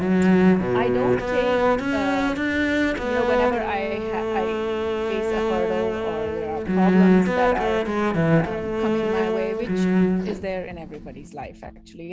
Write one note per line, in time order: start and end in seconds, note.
0.00 0.59 F#3
0.59 1.19 B2
1.19 1.79 B3
1.79 2.36 C#4
2.36 2.95 D4
2.98 3.53 B3
3.53 6.65 A3
6.67 7.26 F#3
7.26 7.56 B3
7.58 7.86 A3
7.86 8.14 G#3
8.14 8.44 E3
8.45 9.64 A3
9.68 10.27 F#3